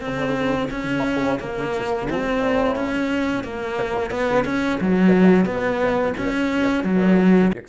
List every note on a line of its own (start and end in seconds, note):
0.00 0.68 C4
0.70 1.39 C#4
1.39 2.08 A#3
2.09 2.76 C4
2.76 3.43 C#4
3.43 4.10 A#3
4.10 4.44 B3
4.44 4.79 C#4
4.80 5.45 F#3
5.45 6.13 B3
6.17 6.83 C#4
6.83 7.52 F#3